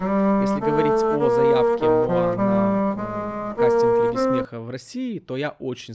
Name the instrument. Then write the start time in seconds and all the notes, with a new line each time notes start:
bassoon
0.00 G3
0.60 A3
1.18 A#3
1.79 D#3
2.07 F3
2.36 G3
2.95 G#3
3.56 A#3
4.13 C4